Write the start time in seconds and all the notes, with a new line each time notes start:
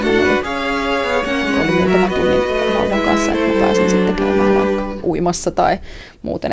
0.00 D4 F#4 A4 F#5
0.23 B4
0.42 C#4 G#4 C#5 F5
1.03 B3
1.24 A#3 C#4 F#5
1.45 G#3
1.63 F#3 F#4 B4
1.87 A#4 E5
2.08 B3 B4 D#5
2.48 A3
2.91 G#3 E4 E5
3.31 A3 A4 C5
3.52 G3
3.73 F#3 D4
4.14 G3 G4 B4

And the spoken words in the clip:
hän oli, oli muutaman tunnin vauvan kanssa, että mä pääsin sitten käymään vaikka uimassa tai muuten,